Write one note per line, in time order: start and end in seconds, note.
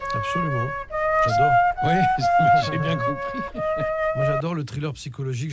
0.00 0.86 C#5
0.90 1.29 D#5
1.29 1.73 F5
1.75 2.19 F#5
2.20 2.62 F5
2.62 3.50 C#5
3.54 4.40 D#5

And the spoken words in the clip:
Absolument. J'adore. Oui, j'ai bien compris. Moi, j'adore le thriller psychologique.